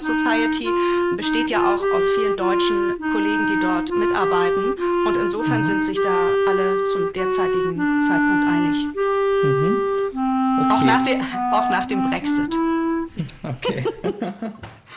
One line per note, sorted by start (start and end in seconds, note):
0.00 0.59 D#4
0.62 1.18 F4
1.18 1.48 D#4
1.50 1.79 F4
1.79 2.38 G4
2.38 2.97 F4
2.98 3.87 D#4
3.87 4.17 F4
4.17 4.77 G4
4.77 5.35 F4
5.35 5.93 D#4
5.93 7.12 G4
7.14 7.74 F#4
7.74 8.93 D4
8.94 10.12 G4
10.12 11.28 C4
11.28 11.86 B3
11.86 12.16 C4
12.21 12.47 D4
12.47 13.07 E4